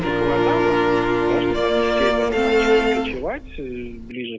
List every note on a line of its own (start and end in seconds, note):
0.00 1.55 A#2
0.00 1.56 D4
0.00 2.30 F4
0.00 1.53 A#4
1.53 2.32 A#3
1.53 2.33 A#3
1.53 2.30 D5
2.30 3.10 A3
2.30 3.11 C4
2.30 3.07 A4
2.30 3.09 F5